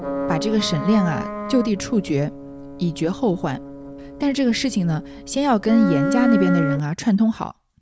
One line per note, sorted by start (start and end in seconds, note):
0.00 0.57 C#3
0.57 1.70 G#3
1.70 5.66 C#3
5.66 6.79 C#4